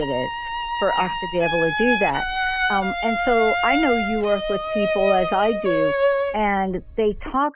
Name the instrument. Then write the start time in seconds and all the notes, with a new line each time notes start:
violin
0.00 A#5
1.39 G#5
2.13 F#5
2.81 F5
4.24 D#5
5.65 C#5